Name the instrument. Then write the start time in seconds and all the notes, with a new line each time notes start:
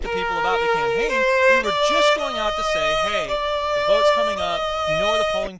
violin
0.03 A#4
1.09 C5
1.63 D5
2.18 D#5
3.27 D5
4.36 D#5